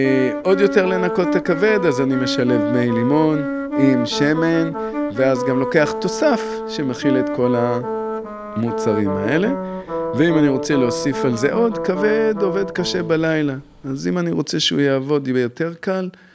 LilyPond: \new Staff \with { instrumentName = "bassoon" } { \time 4/4 \tempo 4 = 146 d'4 cis'4 a4 d'8 cis'8 | b4 cis'4 d'4 b4 | cis'4 d'4 a8 b8 cis'8 a8 | d'8 cis'8 b4 a2~ |
a4 d'4 b4 a4 | gis4 a4 d4 fis4 | e4 d4 e4 a8 gis8 | fis8 e8 d4 e4 a,4 | }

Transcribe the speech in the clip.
עוד יותר לנקות את הכבד, אז אני משלב מי לימון עם שמן, ואז גם לוקח תוסף שמכיל את כל המוצרים האלה. ואם אני רוצה להוסיף על זה עוד, כבד עובד קשה בלילה. אז אם אני רוצה שהוא יעבוד, יהיה יותר קל